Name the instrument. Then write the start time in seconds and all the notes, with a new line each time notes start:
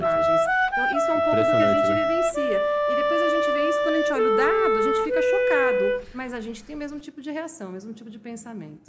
clarinet
0.00 E5
0.46 F#5
0.70 G5
0.94 E5
2.33 D5
4.15 A4
5.08 B4